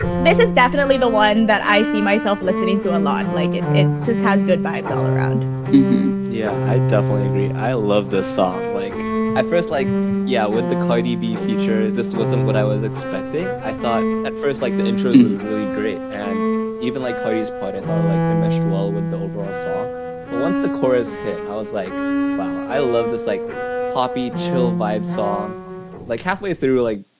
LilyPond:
\new Staff \with { instrumentName = "double bass" } { \time 4/4 \tempo 4 = 74 f4 c'4 d'4 a8 g8 | f8 d8 g4 c4 g4 | c2 c'8 ais8 a4 | g4 f4 g4 c4 |
c'8 b16 c'16 a4 g4 c'4 | a4 b4 e2 | b4 cis'4 gis4 cis'4 | ais4 b4 f4 fis4 | }